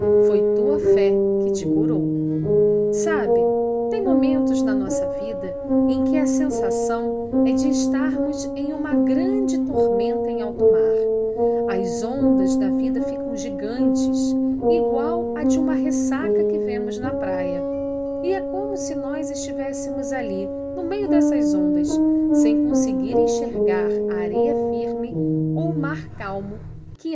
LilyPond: \new Staff \with { instrumentName = "tuba" } { \time 4/4 \tempo 4 = 74 gis4 g4 dis4 gis4 | ais4 c'4 cis'4 c'4 | ais4 c'4 cis'4 c'4 | ais4 a4 ais4 c'4 |
cis'4 c'4 ais4 c'4 | gis4 cis'2.~ | cis'2 d'4 dis'8 d'8 | c'8 ais8 gis4 ais4 dis4 | }